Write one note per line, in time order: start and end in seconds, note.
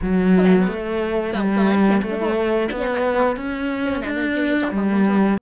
0.02 0.67 F#3
0.67 1.34 A3
1.34 2.01 G3
2.02 2.69 A3
2.71 3.36 B3
3.36 4.03 C#4
4.04 4.71 D4
4.71 5.38 G3